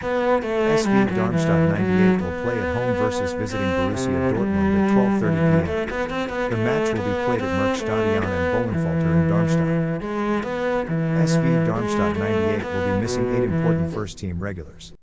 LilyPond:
\new Staff \with { instrumentName = "cello" } { \time 4/4 \tempo 4 = 138 b4 a4 g8 fis8 e4 | fis4 b2. | c'4 c4 g2 | e4 a8 b8 c'8 b8 a4 |
b4 c'4 a4 b4 | e2. gis4 | b4 e2 gis4 | a4 b4 b,4 e4 | }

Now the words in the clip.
SV Darmstadt 98 will play at home versus visiting Borussia Dortmund at 12:30 p.m. The match will be played at Merck-Stadion am Böllenfalltor in Darmstadt. SV Darmstadt 98 will be missing eight important first team regulars.